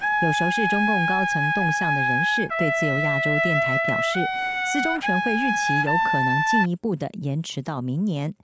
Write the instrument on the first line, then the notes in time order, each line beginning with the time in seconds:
trumpet
0.00 G#5
2.49 E5
4.14 F#5
5.02 G#5
5.86 A5